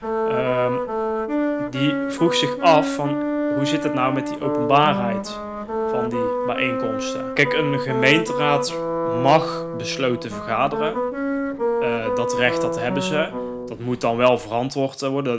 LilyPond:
\new Staff \with { instrumentName = "bassoon" } { \time 4/4 \tempo 4 = 140 a4 b4 a4 d'4 | cis'4 b4 cis'4 d'4~ | d'2~ d'16 d4 g8.~ | g16 gis4 a4 b4 c'8.~ |
c'4~ c'16 b4 a4 b8.~ | b16 e2.~ e8. | gis4 a8 b8 cis'4 ais4 | b4 e4 fis4 b,4 | }